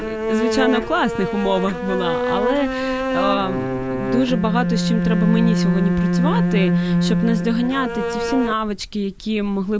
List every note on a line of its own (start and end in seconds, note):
0.00 0.82 A3
0.82 1.68 A#3
1.71 2.56 B3
2.56 3.40 C4
3.40 4.26 C3
4.29 7.71 F3
7.71 8.53 A#3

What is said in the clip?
звичайно, в класних умовах була, але е, дуже багато з чим треба мені сьогодні працювати, щоб наздоганяти ці всі навички, які могли